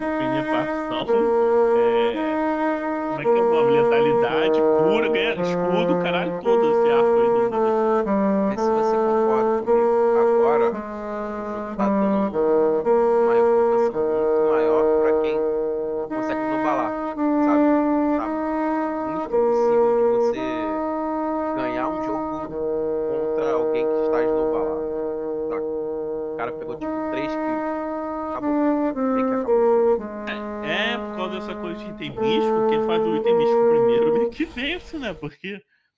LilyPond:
\new Staff \with { instrumentName = "bassoon" } { \time 4/4 \tempo 4 = 56 dis'4 ais4 dis'4 ais4 | dis4 f4 ais4 a8 g8 | a4 ais4 gis4 g8 dis8 | ais4 dis2 dis'4 |
d'4 dis'4 ais4 dis'4~ | dis'4 dis2.~ | dis4 dis'4. d'8 c'8 ais8 | gis2 a4 ais4 | }